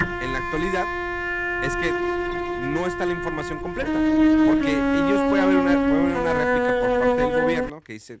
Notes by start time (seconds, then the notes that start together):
0.00 F4
3.85 D#4
4.60 C#4
6.14 B3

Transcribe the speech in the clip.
en la actualidad es que no está la información completa. Porque ellos puede haber una, puede haber una réplica por parte del gobierno que dice,